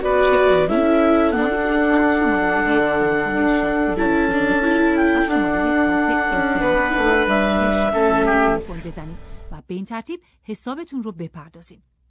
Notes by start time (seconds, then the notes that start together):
0.00 B3 F#4 B4 D5
0.68 C#4 E4 A4 E5
1.31 D4 F#5
2.64 D3
3.32 D4
3.97 C#4 E4 A5
4.32 D4
4.62 E4
4.96 G5
5.26 D4 F#5
6.29 C#4
6.60 B3 B4
6.97 A3
7.26 G3 E5
7.92 A3 C#4 A4
8.25 G4